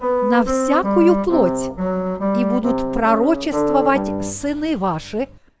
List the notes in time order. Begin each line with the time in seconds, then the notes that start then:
0.00 B3
0.45 C4
0.82 G3
1.28 C3
1.77 F#3
2.19 G3
2.61 C3
3.02 C#3
3.50 D3
3.91 G2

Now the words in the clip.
на всякую плоть, и будут пророчествовать сыны ваши